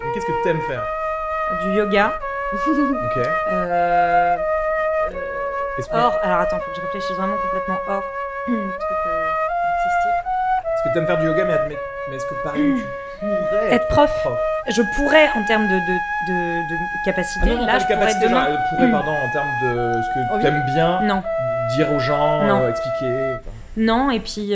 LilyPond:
\new Staff \with { instrumentName = "flute" } { \time 4/4 \tempo 4 = 82 ais'4 dis''2 cis''4 | dis''4 f''4 dis''4 cis''4 | dis''4 cis''2. | dis''4 f''4 fis''8 e''8 dis''4 |
cis''2 dis''2 | gis''1 | fis''2 gis''4 fis''4~ | fis''4 e''2. | }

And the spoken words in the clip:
Mais qu'est-ce que t'aimes faire? Du yoga. Ok. Hors. Alors attends, faut que je réfléchisse vraiment complètement hors truc artistique. est-ce que t'aimes faire du yoga, mais, est-ce que par exemple tu pourrais Être prof. prof? Je pourrais, en termes de, de, de, de Ah capacité, non, non, là, pas je de pourrais capacité, demain. genre, elle pourrait, pardon, en termes de ce que Envie. t'aimes bien, Non, dire aux gens, Non. euh, expliquer. enfin. non, et puis.